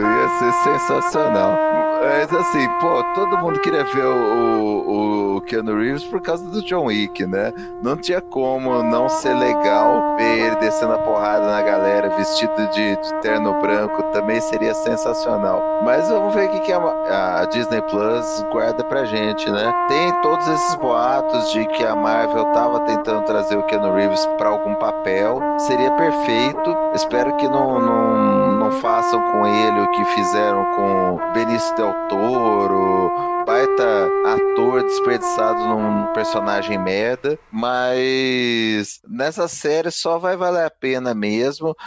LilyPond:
\new Staff \with { instrumentName = "trombone" } { \time 4/4 \tempo 4 = 52 f'4 dis'4 f'4 g'4 | f'2.~ f'8 dis'8 | d'4 dis'2~ dis'8 d'8 | dis'1~ |
dis'4 f'4 dis'4 d'4 | dis'2 d'4 dis'8 d'8 | c'4 f'2 e'4 | f'4 g'4. f'8 e'4 | }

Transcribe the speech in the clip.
Ia ser sensacional. Mas assim, pô, todo mundo queria ver o, o, o Keanu Reeves por causa do John Wick, né? Não tinha como não ser legal ver ele descendo a porrada na galera vestido de, de terno branco. Também seria sensacional. Mas vamos ver o que, que a, a Disney Plus guarda pra gente, né? Tem todos esses boatos de que a Marvel estava tentando trazer o Keanu Reeves para algum papel. Seria perfeito. Espero que não, não, não façam com ele o que fizeram com Benício Del Toro, baita ator desperdiçado num personagem merda, mas nessa série só vai valer a pena mesmo